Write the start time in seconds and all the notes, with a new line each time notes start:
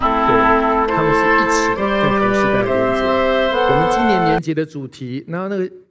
0.00 A3 C4 E4 A4
0.87 E4 A4 C5
1.75 G3 G4 C5 D5
2.20 B4
2.65 C4 C5 E5
3.50 B3 A4 F#5
3.95 A3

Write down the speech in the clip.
对他们是一起在服饰带来连接。我们今年连结的主题，然后那个